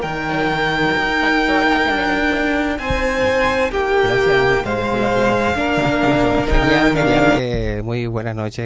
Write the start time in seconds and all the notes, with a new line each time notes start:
0.00 D#3 D#4 A#4 G5
0.97 D#4
1.88 D4
2.78 C4 C5 G#5
3.70 A#3 G4 G5
4.64 G#3 C5 F5
5.55 A#3 D4 A#4
6.47 D#3 D#4 G5
6.94 D4 F5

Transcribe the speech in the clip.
eh, un factor a tener en cuenta. Ok. Gracias Natalia por la aclaración. Genial, genial. Eh, muy buenas noches.